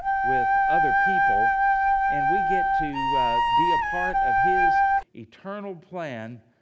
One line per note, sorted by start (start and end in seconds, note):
0.00 2.93 G5
2.93 3.81 A#5
3.81 4.11 G#5
4.12 5.01 G5